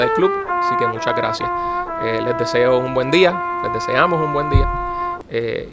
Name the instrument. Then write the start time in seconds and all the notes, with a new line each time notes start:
trombone
0.00 A4
0.22 G4
0.47 F4
0.95 E4
1.40 F4
1.86 E4
3.30 F4